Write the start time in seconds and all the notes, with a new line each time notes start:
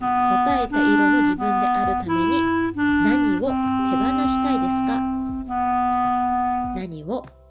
0.00 B3
0.70 D4
1.36 B3
2.05 E4
2.73 D4
3.43 C4
5.45 B3